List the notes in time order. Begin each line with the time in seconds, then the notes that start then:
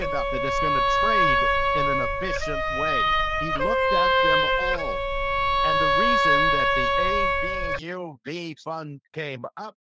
0.00 C#5
2.39 D#5
3.58 C5
4.77 C#5